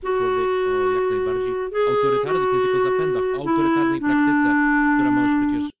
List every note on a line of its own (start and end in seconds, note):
0.02 1.71 F#4
1.71 2.25 G#4
2.25 3.39 F#4
3.43 3.99 E4
3.99 5.70 D4